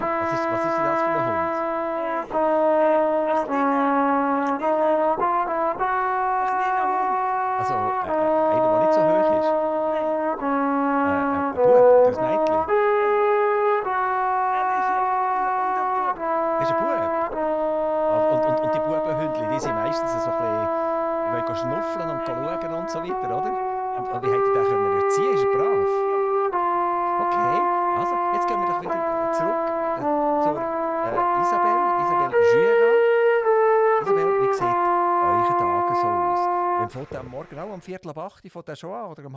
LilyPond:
\new Staff \with { instrumentName = "trombone" } { \time 4/4 \tempo 4 = 52 e'2 dis'4 cis'4 | dis'8 f'16 e'16 fis'2 dis'4~ | dis'4 cis'4 b8 dis'8 gis'4 | fis'2 e'4 dis'4~ |
dis'4 e'2. | fis'4 g'2 f'4~ | f'4 e'4 d'8 e'8 f'4 | ais'4 a'8 g'8 f'2 | }